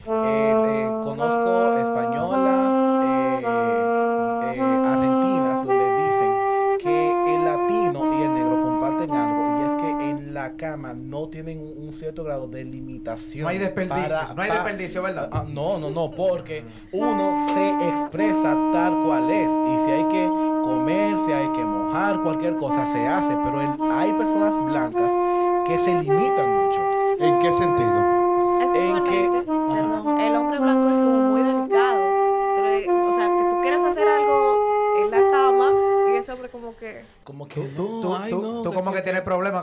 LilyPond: \new Staff \with { instrumentName = "saxophone" } { \time 4/4 \tempo 4 = 53 a4 ais4 c'4 ais4 | c'4 g'4 f'4 dis'4 | d'4 dis'2.~ | dis'2. d'4 |
dis'1 | d'4 dis'4 f'4 g'4 | f'2 dis'8 d'8 c'4 | g'4 f'4 gis'4 g'4 | }